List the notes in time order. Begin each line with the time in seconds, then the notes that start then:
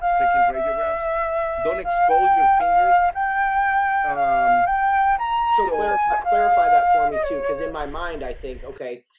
0.00 F5
0.52 E5
1.84 F5
2.09 G5
2.59 F5
3.14 G5
4.15 F5
4.66 G5
5.18 A#5
5.71 G#5
6.23 F5
7.11 D#5
7.23 C#5